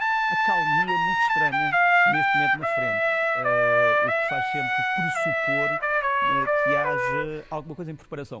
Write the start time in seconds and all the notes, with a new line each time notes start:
0.00 A5
0.87 A#5
1.29 A5
1.52 G5
1.72 F5
2.13 G5
2.61 E5
3.44 D5
4.07 E5
4.29 F#5
5.15 E5
5.81 D5
6.02 C#5
6.45 D5
6.84 B4